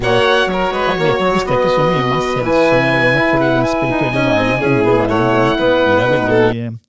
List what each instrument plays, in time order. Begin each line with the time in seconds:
0.00 bassoon A#3, horn F#4, violin C#5, oboe F#5
0.46 bassoon F#3, violin A#4, oboe C#5
0.71 bassoon G#3, violin B4
0.98 bassoon A#3, violin C#5
1.18 bassoon F#3
1.45 bassoon B3, violin B4, oboe D#5
1.93 bassoon B2
2.40 bassoon E3, horn E4, oboe G#5
3.15 bassoon E4
3.40 oboe F#5
3.63 oboe G#5
3.89 bassoon D#4
4.10 bassoon C#4, horn D#4, violin D#5
4.35 bassoon C4
4.60 bassoon C#4, horn E4, violin G#4
4.83 bassoon B3
5.08 bassoon A3, violin C#5, oboe F#5
5.58 bassoon B3, violin B4
6.03 bassoon B2, horn D#4
6.29 violin A4